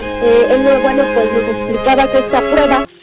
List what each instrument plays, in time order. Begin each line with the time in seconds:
0.00 cello G#3, viola D#4, violin C5 G#5
1.72 viola G#4, violin D#5
2.28 cello C#4, violin C#5 E5